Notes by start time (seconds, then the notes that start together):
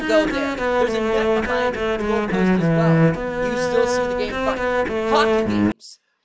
0.00 D#4
0.30 C#4
0.58 B3
0.86 A3
1.45 B3
1.75 A3
1.99 G#3
2.31 F#3
2.59 E3
3.15 B3
4.30 C4
4.57 B3
4.88 A3
5.45 G#2